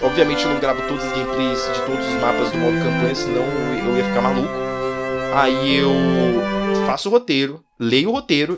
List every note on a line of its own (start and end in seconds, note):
0.00 0.62 B3
0.00 0.63 D4
0.00 0.61 D5
0.00 0.31 G5
0.31 0.61 F5
0.61 1.56 C4
0.61 1.88 G4
0.61 3.77 C5
0.61 0.92 E5
0.95 1.27 F5
1.28 1.89 E5
1.59 1.87 B3
1.87 2.51 A3
1.87 2.20 C4
1.87 2.51 F5
2.21 2.52 D4
2.51 3.14 E3
2.51 2.83 E4
2.51 3.14 G5
2.83 3.14 C4
3.14 3.78 D3
3.14 3.47 F4
3.14 4.41 F5
3.49 3.79 A4
3.79 4.42 G3
3.79 5.66 G4
3.79 4.42 B4
4.42 5.68 C3
4.42 6.31 C5
4.42 5.67 E5
5.66 6.31 F3
5.66 6.30 A4
5.66 6.93 D5
6.31 6.93 G3
6.31 6.93 G4
6.31 6.63 B4
6.64 6.93 A4